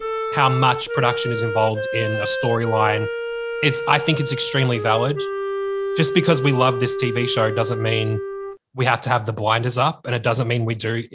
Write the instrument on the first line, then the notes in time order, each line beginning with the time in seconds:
clarinet
0.00 A4
0.86 A#4
1.73 C5
2.60 A#4
4.71 G#4
5.14 G4